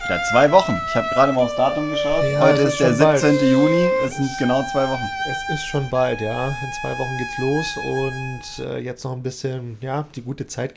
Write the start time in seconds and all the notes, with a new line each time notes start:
0.00 F5
0.47 E5
1.39 D5
3.19 C5
4.10 G5
5.94 G#5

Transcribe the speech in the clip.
Ja, zwei Wochen. Ich habe gerade mal aufs Datum geschaut. Ja, Heute ist, ist der 17. Bald. Juni. Es sind genau zwei Wochen. Es ist schon bald, ja. In zwei Wochen geht's los und äh, jetzt noch ein bisschen, ja, die gute Zeit